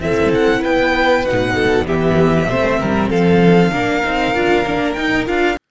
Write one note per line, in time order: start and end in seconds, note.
0.00 0.62 C4
0.00 1.25 E4
0.00 0.60 A4
0.00 0.31 E5
0.33 0.63 F#5
0.60 1.24 B3
0.60 1.53 B4
0.60 1.24 G5
1.24 1.86 B2
1.24 1.85 D#4
1.24 1.86 F#5
1.54 1.85 A4
1.85 2.47 E3
1.85 2.47 B3
1.85 2.48 G4
1.85 3.10 E5
2.49 2.80 A3
2.49 3.72 C4
2.49 2.79 C5
2.79 3.10 G3
2.79 3.09 A#4
3.09 3.71 F3
3.09 3.71 A4
3.09 4.93 F5
3.71 4.02 A#3
3.71 4.03 D4
3.71 5.57 A#4
4.04 4.34 C4
4.04 4.34 D#4
4.34 4.65 D4
4.34 4.65 F4
4.65 4.95 A#3
4.65 4.96 D4
4.93 5.25 D#4
4.93 5.28 D#4
4.93 5.24 G5
5.25 5.57 D4
5.25 5.56 F4
5.25 5.57 F5